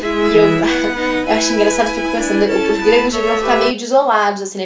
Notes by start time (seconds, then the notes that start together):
0.00 G#3 E4 G#4 E5
0.33 E3
0.62 B3 B4 F#5
0.96 D#4
1.23 E4 G#5
2.16 D4
2.47 C#4 A4 A5
2.80 B3 B4
3.10 A3 A4 C#5 E5
3.40 G4 B4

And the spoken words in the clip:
E eu, eu acho engraçado, fico pensando, os gregos deviam ficar meio desolados, assim, né?